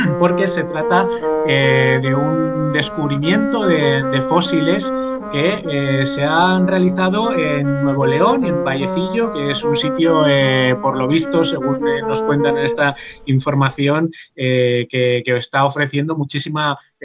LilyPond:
\new Staff \with { instrumentName = "bassoon" } { \time 4/4 \tempo 4 = 150 f2 ais4 dis4 | ais4 c'2 gis4 | cis'4 c'8 ais8 c'4 cis'4 | c'4 gis4 cis'2 |
cis2 c'4 cis'4 | ais4 f4 fis4 gis4 | ais8 c'8 cis'4 gis2 | cis'4 c'8 ais8 a4 ais4 | }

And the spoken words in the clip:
porque se trata eh, de un descubrimiento de fósiles que eh, se han realizado en Nuevo León y en Vallecillo, que es un sitio, eh, por lo visto, según eh, nos cuentan en esta información, que, que, está ofreciendo muchísima,